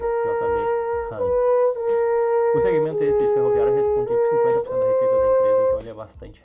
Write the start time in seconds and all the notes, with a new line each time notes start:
0.00 A#4
1.17 B4
1.75 A#4
2.90 G#4
4.06 A#4
4.66 C5